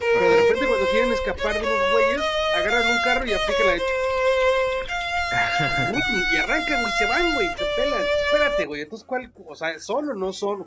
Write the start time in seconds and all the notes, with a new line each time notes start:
0.00 A#4
0.54 C5
1.38 C#5
1.48 D#5
1.63 C#5
2.17 D#5
2.68 F5
3.27 D#5
3.49 C#5
3.77 C5
4.88 F5
5.93 F#5
6.46 F5
7.57 D5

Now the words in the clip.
Pero de repente cuando quieren escapar de unos güeyes, agarran un carro y aplican la de... y arranca, güey, se van, güey, se pelan. Espérate, güey, entonces cuál, o sea, ¿son o no son?